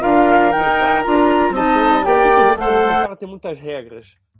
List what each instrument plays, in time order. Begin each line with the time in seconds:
0.00 bassoon D4, clarinet F4, oboe A#4, flute F5
0.51 clarinet D#4, bassoon D#4, flute G5
1.02 bassoon D4, clarinet F4, flute A#5
1.50 bassoon C4, clarinet D#4, oboe D#5, flute A5
2.02 bassoon A#3, clarinet G4, oboe D5, flute G5
2.55 bassoon A3, clarinet A4, oboe C5, flute F#5